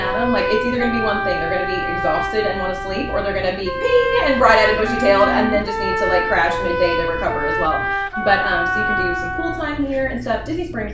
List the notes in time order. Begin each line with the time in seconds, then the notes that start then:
0.00 B4
0.78 G4
3.65 C5
4.43 B4
4.83 G4
5.65 A4
6.46 B4
7.28 A4
7.69 G4
8.11 F#4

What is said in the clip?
at 'em, like it's either going to be one thing. They're going to be exhausted and want to sleep, or they're going to be ping and bright eyed and bushy tailed, and then just need to like crash midday to recover as well. But um, so you can do some pool time here and stuff. Disney Springs